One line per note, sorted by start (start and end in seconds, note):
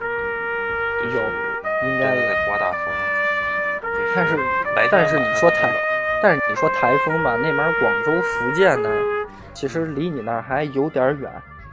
0.00 1.63 A#4
1.63 2.71 D#5
2.71 3.80 D5
3.83 4.36 A#4
4.36 4.64 C5
4.65 4.92 D5
4.92 6.28 D#5
6.28 6.55 D5
6.56 7.09 C5
7.09 8.72 A#4
8.74 9.28 G#4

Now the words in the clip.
有，应该在刮大风。但是，白但是你说台，但是你说台风吧，那边广州、福建呢，其实离你那儿还有点远